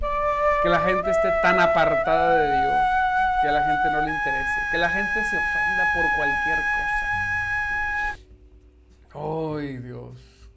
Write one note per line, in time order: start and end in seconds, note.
0.01 1.02 D5
1.02 2.03 E5
2.03 4.06 F#5
4.06 8.13 G#5